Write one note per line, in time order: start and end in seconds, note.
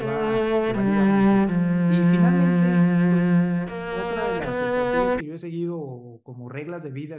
0.00 0.74 A3
0.74 1.47 G3
1.47 3.67 F3
3.67 4.41 A#3
4.44 5.18 B3